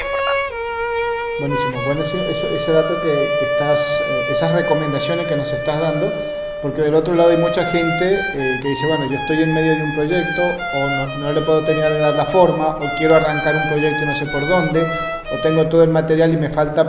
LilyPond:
\new Staff \with { instrumentName = "violin" } { \time 4/4 \tempo 4 = 122 cis''4 ais'2 b'8 cis''8 | d''1~ | d''1~ | d''2~ d''8 dis''4 f''8~ |
f''8 g''8 gis''8 ais''4 gis''4.~ | gis''8 g''4 f''4 dis''4.~ | dis''2 f''4 g''4 | gis''4 fis''4 e''4 dis''4 | }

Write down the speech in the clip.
importante. Buenísimo, bueno, ese, dato que, que estás, eh, esas recomendaciones que nos estás dando, porque del otro lado hay mucha gente eh, que dice, bueno, yo estoy en medio de un proyecto o no, no, le puedo terminar de dar la forma o quiero arrancar un proyecto y no sé por dónde, o tengo todo el material y me falta